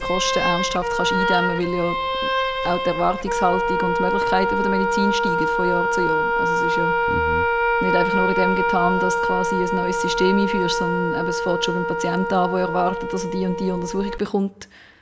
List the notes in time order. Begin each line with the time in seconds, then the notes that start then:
0.00 C5
0.81 A#4
1.62 C5
3.26 A#4